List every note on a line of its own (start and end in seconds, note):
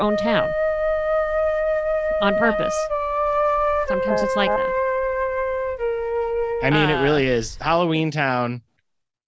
0.00 2.89 D#5
2.89 3.85 D5
3.86 5.78 C5
5.78 6.75 A#4